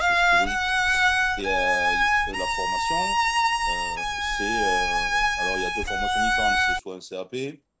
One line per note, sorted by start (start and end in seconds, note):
0.00 0.46 F5
0.46 1.39 F#5
1.43 2.33 G#5
2.33 3.96 A#5
3.96 5.84 G#5
5.86 6.79 F#5